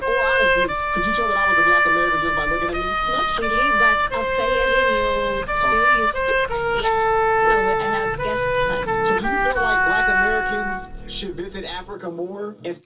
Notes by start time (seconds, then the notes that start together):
0.00 C5
0.68 D5
2.72 D#5
3.41 D5
4.10 C5
5.47 D5
6.13 C5
6.49 A#4
6.82 A4
8.18 B4
8.86 A4
9.22 G4
9.54 F#4